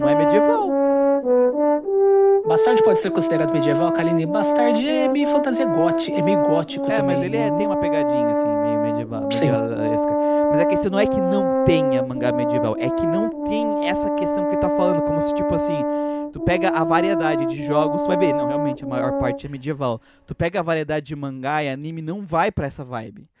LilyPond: \new Staff \with { instrumentName = "horn" } { \time 4/4 \tempo 4 = 99 d'4 cis'4 b8 d'8 g'4 | a'4 e'2 d'4 | c'8 d'8 e'4 d'4 cis'4 | d'2. cis'4 |
d'2 c'2 | d'4 e'4 d'2~ | d'2. e'4~ | e'4 d'2 cis'4 | }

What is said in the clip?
Não é medieval? Bastard pode ser considerado medieval, Kaline. Bastard é meio fantasia gótica, é meio gótico É, também. mas ele é- tem uma pegadinha, assim, meio medieval, medievalesca. Mas a questão não é que não tenha mangá medieval, é que não tem essa questão que ele tá falando, como se, tipo assim, tu pega a variedade de jogos, tu vai ver, não, realmente, a maior parte é medieval. Tu pega a variedade de mangá e anime, não vai pra essa vibe.